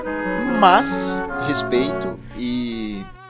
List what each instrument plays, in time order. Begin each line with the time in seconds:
0.00 bassoon G#3, clarinet D#4, oboe G#4, flute B4
0.23 bassoon F#3
0.43 bassoon F3, clarinet C#4, flute C#5
0.66 bassoon C#3
0.88 bassoon F#3, flute A4
1.06 oboe F#4
1.26 bassoon C#3, clarinet B3, oboe F4, flute G#4
1.49 clarinet A3, flute F#4
1.73 bassoon F#2, oboe C#4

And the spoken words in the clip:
mas respeito e